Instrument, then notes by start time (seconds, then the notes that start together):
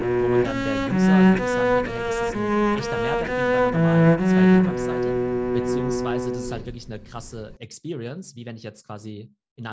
cello
0.00 B2
0.45 C#4
0.90 F#3
1.37 B3
1.86 A#3
2.33 G#3
2.78 A#3
3.27 B3
3.73 E3
4.18 F#3
4.67 B2